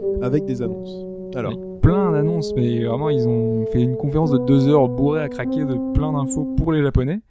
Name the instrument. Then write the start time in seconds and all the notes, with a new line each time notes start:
tuba
0.00 G3
0.63 F#3
1.84 G#3
3.00 A3
4.23 B3
5.43 C4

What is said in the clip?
avec des annonces. Alors, Oui. Plein d'annonces, mais vraiment ils ont fait une conférence de deux heures bourrée à craquer de plein d'infos pour les Japonais.